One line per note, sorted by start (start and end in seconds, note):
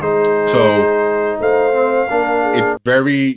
0.00 1.38 G#3
0.00 1.72 D#4
0.00 1.39 G#4
0.00 1.39 C5
1.40 2.09 A3
1.40 2.09 C5
1.40 2.77 F5
1.72 2.07 C4
2.09 2.77 A#3
2.09 2.77 D4
2.09 2.42 A#4
2.42 2.76 G#4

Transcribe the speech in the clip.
So it's very,